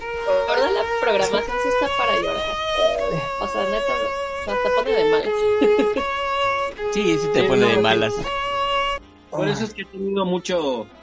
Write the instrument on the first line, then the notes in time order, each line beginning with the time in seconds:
violin
0.00 A#4
1.47 B4
1.85 C#5
2.22 D#5
2.99 C#5
4.47 B4
4.85 A4
5.24 G#4
5.96 C#5
6.77 G#4
8.23 C#5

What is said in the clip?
La verdad, la programación sí está para llorar. O sea, neta, o sea, hasta pone de malas. Sí, sí te Sí, pone no, de malas. Por eso es que ha tenido mucho